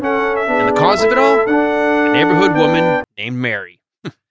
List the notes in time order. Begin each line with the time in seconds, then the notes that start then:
0.00 C#4 A4 F#5
0.35 E5
0.47 B3 D4 G#4
0.74 D5
0.87 E5
0.97 A3 E4 A4
1.46 D4 F#5
2.54 B3 B4 G5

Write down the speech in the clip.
And the cause of it all? A neighborhood woman named Mary.